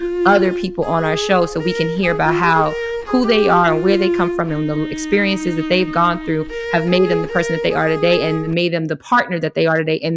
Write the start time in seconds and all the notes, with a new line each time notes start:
0.00 F4
0.82 G#4
1.59 A#4
2.02 G#4
2.25 F4
2.43 G4
2.52 G#4
2.65 A#4
3.05 G#4
3.23 G4
3.65 F4
4.49 D#4
6.49 A#4
6.88 G#4
7.29 A#4
7.70 G#4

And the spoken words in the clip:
other people on our show so we can hear about how who they are and where they come from and the experiences that they've gone through have made them the person that they are today and made them the partner that they are today in